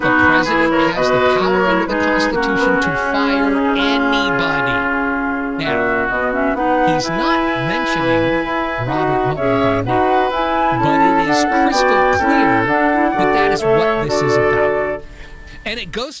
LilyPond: <<
  \new Staff \with { instrumentName = "flute" } { \time 4/4 \tempo 4 = 128 b'4. cis''8 dis''4 cis''4 | b'4 ais'4 gis'2~ | gis'1 | e''4 dis''8 e''8 fis''4 gis''4~ |
gis''2. fis''4 | e''4 fis''4 gis''4 a''4 | fis''4 g''2 fis''4~ | fis''4 e''4 d''2 | }
  \new Staff \with { instrumentName = "oboe" } { \time 4/4 fis'4 gis'8 ais'8 b'4 ais'4 | gis'4 fis'2 f'8 dis'8 | f'1 | fis'2 b'2~ |
b'1 | cis''4 b'2 a'4~ | a'4 d''4 a'2 | d''4 cis''4 a'2 | }
  \new Staff \with { instrumentName = "clarinet" } { \time 4/4 dis'4 e'4 fis'4. e'8 | dis'4 cis'2.~ | cis'1~ | cis'4 b8 cis'8 dis'4 e'4~ |
e'2. fis'4 | gis'4 fis'4 e'2 | d'8 e'8 fis'4 e'4 d'8 e'8 | fis'8 g'8 a'4 fis'2 | }
  \new Staff \with { instrumentName = "bassoon" } { \time 4/4 b4 e4 b,4 fis4 | gis4 ais8 b8 cis'2 | cis1 | ais,4 b,4 b4 e'4~ |
e'4 e4 e'4 dis'4 | cis'4 dis'4 e'4 cis'4 | d'8 cis'8 b4 cis'4 d'4 | d4 a4 d2 | }
>>